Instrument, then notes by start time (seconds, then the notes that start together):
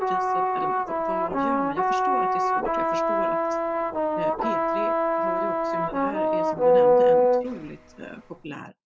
trombone
0.00 F#4
0.87 E4
1.32 C#4
1.76 F#4
2.65 E4
3.93 D#4
4.42 E4
5.92 C#4
6.13 D#4
6.57 B3